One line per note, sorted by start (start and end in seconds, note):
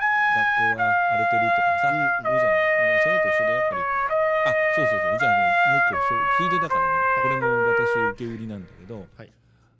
0.00 0.74 G#5
0.77 2.24 F5
2.24 3.71 D#5
3.71 4.08 C#5
4.09 5.19 D#5
5.19 5.92 F5
5.92 6.66 C#5
6.69 7.41 C5
7.41 8.15 A#4